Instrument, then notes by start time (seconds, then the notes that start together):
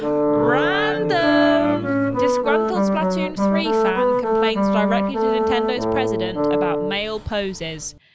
bassoon
0.00 D3
1.20 D4
1.82 C#4
2.13 B3
2.43 A3
2.74 G3
2.99 F#3
3.36 G3
3.63 A3
3.93 B3
4.21 A3
4.54 G3
5.12 A3
5.76 A2
6.33 D3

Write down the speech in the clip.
Random. Disgruntled Splatoon 3 fan complains directly to Nintendo's president about male poses.